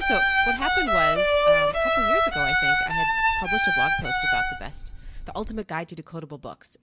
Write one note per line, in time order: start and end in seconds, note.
0.00 0.58 G5
0.61 0.87 F#5
0.87 1.15 E5
1.15 1.73 D5
1.73 2.31 E5
2.31 2.89 F#5
2.89 3.44 A5
3.44 4.02 G5
4.04 4.62 F#5